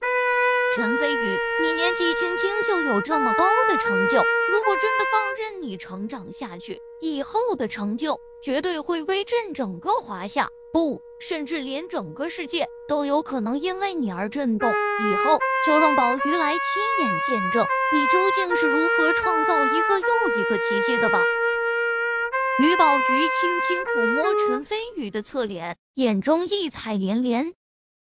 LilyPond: \new Staff \with { instrumentName = "trumpet" } { \time 4/4 \tempo 4 = 78 b'4 ais'2. | a'4 ais'4 c''4 ais'4~ | ais'1~ | ais'1~ |
ais'2. gis'4 | c''4 cis''2 c''4 | ais'4 a'4 ais'2~ | ais'4 c''2 ais'8 gis'8 | }